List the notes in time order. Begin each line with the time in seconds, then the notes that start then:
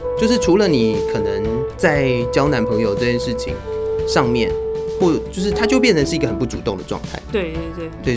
0.00 B4
0.57 A4
1.77 B4
3.63 A4
5.36 G#4
5.94 E4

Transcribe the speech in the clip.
就是除了你可能在交男朋友这件事情上面，或就是他就变成是一个很不主动的状态。对对对，对。